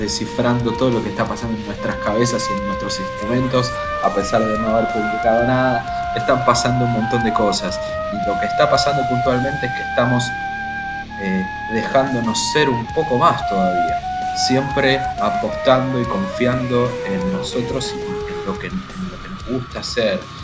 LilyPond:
\new Staff \with { instrumentName = "flute" } { \time 4/4 \tempo 4 = 103 ais'2. c''4~ | c''2 d''4 dis''4 | f''4 g''4 f''2 | g''8 f''8 dis''4 f''2 |
g''2. gis''4~ | gis''4 ais''4 gis''4 f''4 | fis''4 gis''8 fis''8 f''8 dis''8 cis''4 | dis''8 cis''8 b'4 ais'8 gis'4. | }